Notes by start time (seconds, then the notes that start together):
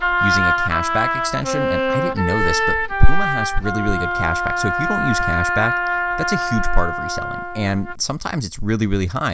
0.00 F4
0.69 E4
1.43 C4
2.16 A4
2.88 G4
3.63 F4